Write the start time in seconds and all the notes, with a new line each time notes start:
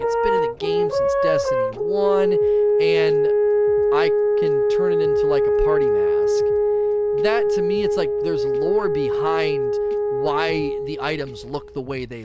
0.00 A#4
0.60 G#4
0.89 C#5
1.44 C5
1.76 G#4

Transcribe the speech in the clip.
It's been in the game since Destiny One, and I can turn it into like a party mask that to me it's like there's lore behind why the items look the way they